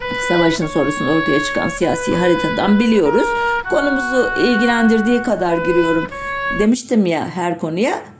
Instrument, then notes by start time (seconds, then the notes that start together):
oboe
0.00 B4
0.60 C#5
1.81 B4
3.03 A#4
3.63 F#4
5.47 B4
6.10 C#5